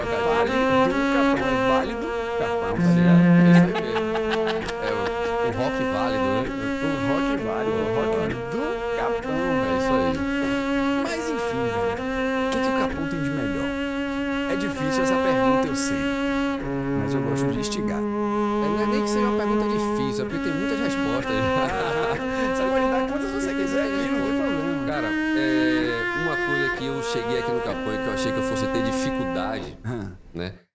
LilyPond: \new Staff \with { instrumentName = "cello" } { \time 4/4 \tempo 4 = 65 ais8 c'8 cis'8 c'8 ais4 f4 | a4 ais4 c'4 cis'4 | a4 ais4 c'4 cis'4 | ais4 c'4 cis'2 |
c'4 cis'4 cis4 gis4~ | gis2 cis'4 c'8 ais8 | c'4 cis'2 dis'4 | f'4 ais4 c'2 | }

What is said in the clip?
trocadilhos. Vale do Capão, é Vale do Capão, tá Sim, ligado? É isso aí mesmo. É o rock válido, né? O rock vale, O rock rock válido. do Capão, velho. É isso aí. Mas enfim, velho. O que, que o Capão tem de melhor? É difícil essa pergunta, eu sei. Mas eu gosto de instigar. É, não é nem que seja uma pergunta difícil, é porque tem muitas respostas. Você pode dar quantas você Porque quiser aqui, não tem problema. Cara, é, uma coisa que eu cheguei aqui no Capão e que eu achei que eu fosse ter dificuldade, né?